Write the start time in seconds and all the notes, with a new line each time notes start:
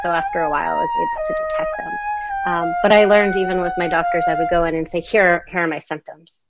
0.00 G#5
0.16 G5
0.27 G#5
0.63 A#5
1.16 D#5
1.73 G#5
2.29 G5
2.58 F5
2.84 F#5
3.99 F5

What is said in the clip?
So after a while, I was able to detect them. Um, but I learned even with my doctors, I would go in and say, here, here are my symptoms.